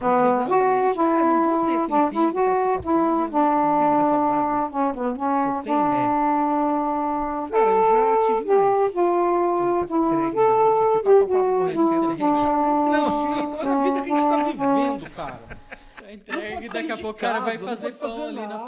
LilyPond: \new Staff \with { instrumentName = "saxophone" } { \time 4/4 \tempo 4 = 128 b4 fis'4 e'2 | d'8 e'8 fis'4 e'4 d'4~ | d'2 cis'8 b8 cis'4 | d'1 |
a'2 g'4 f'4~ | f'4 e'4 a'4. g'8 | fis'4 e'4 d'2~ | d'4 cis'4 d'4 cis'4 | }